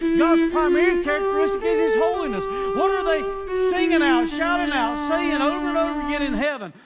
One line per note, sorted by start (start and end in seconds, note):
0.01 0.51 E4
0.51 1.04 F4
1.06 1.59 G4
1.61 2.13 A4
2.13 3.47 G4
3.47 3.74 F#4
3.77 4.30 E4
4.30 6.42 D4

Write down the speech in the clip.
God's primary characteristic is His holiness. What are they singing out, shouting out, saying over and over again in heaven?